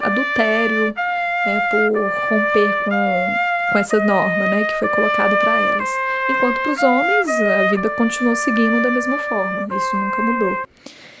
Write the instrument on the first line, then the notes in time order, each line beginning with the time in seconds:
trumpet
0.00 D5
0.96 F5
1.94 D5
2.90 F5
3.89 D#5
4.83 D5
5.79 C5
6.76 F5
7.26 D#5
7.75 D5
9.70 C5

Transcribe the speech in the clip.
adultério, né? Por romper com, com essa norma, né? Que foi colocada para elas. Enquanto para os homens, a vida continuou seguindo da mesma forma, isso nunca mudou.